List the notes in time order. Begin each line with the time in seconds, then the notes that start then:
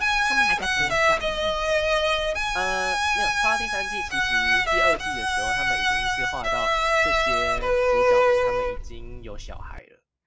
0.00 G#5
0.61 F#5
0.89 E5
1.20 D#5
2.34 G#5
4.10 F#5
4.66 E5
4.99 F#5
6.43 E5
7.60 B4